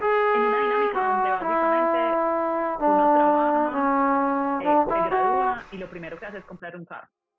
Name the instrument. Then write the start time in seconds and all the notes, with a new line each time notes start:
trombone
0.00 G#4
0.94 F#4
1.40 E4
2.79 D4
3.71 C#4
4.63 D4
4.89 E4
5.11 F#4